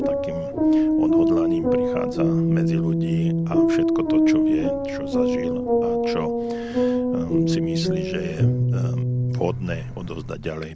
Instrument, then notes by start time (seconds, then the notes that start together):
tuba
0.00 C#4
0.56 D#4
1.08 E4
1.63 B3
2.14 E3
3.53 E4
4.04 D#4
4.62 C#4
5.12 B3
5.66 A#3
6.73 B3
7.29 E3
7.83 F#3
8.39 B2